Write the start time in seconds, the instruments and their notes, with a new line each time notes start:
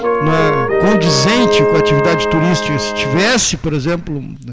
0.00 tuba A#3, trombone F4, horn A#4, trumpet C#5
0.36 tuba G#3
0.68 tuba G3, trombone D#4, trumpet D#5
1.04 trumpet C#5
1.34 tuba G#3, horn G#4, trumpet C5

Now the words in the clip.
é, condizente com a atividade turística, se tivesse, por exemplo,